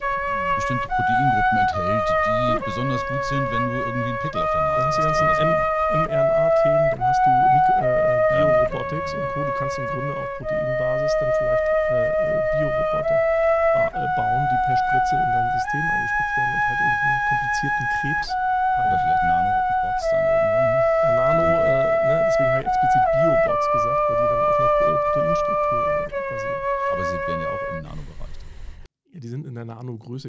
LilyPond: \new Staff \with { instrumentName = "flute" } { \time 4/4 \tempo 4 = 69 cis''4 fis''4 dis''4 cis''4~ | cis''4 dis''2 e''4 | fis''4 dis''4 cis''2 | dis''2. e''4 |
fis''2 gis''2~ | gis''4 fis''2 e''4~ | e''2 fis''8 e''8 d''4~ | d''2 cis''2 | }